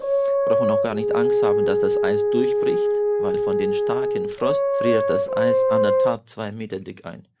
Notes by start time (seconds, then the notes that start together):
0.00 C#5
0.90 G#4
4.38 C#5
5.27 C5